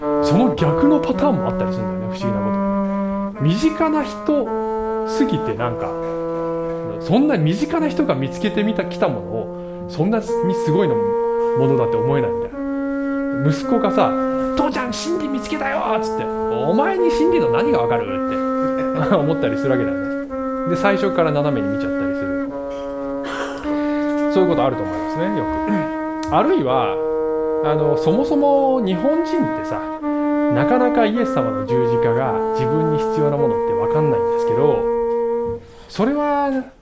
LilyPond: \new Staff \with { instrumentName = "bassoon" } { \time 4/4 \tempo 4 = 54 d8 e8 fis4 g4 gis4 | a4 e2 f4~ | f4~ f16 ais2 cis'8.~ | cis'16 c'4 gis4 a4 ais8.~ |
ais16 c'4 cis'4 c'4 cis'8.~ | cis'16 cis4 d'4 dis'4.~ dis'16 | dis2 dis'4 d'4 | c'8 ais8 a4 ais2 | }